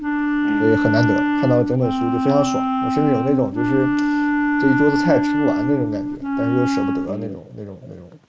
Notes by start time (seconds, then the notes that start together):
0.00 D4
1.78 C4
3.52 D4
6.20 C#4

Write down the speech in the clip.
所以很难得看到整本书就非常爽，我甚至有那种就是这一桌子菜吃不完那种感觉，但是又舍不得那种那种那种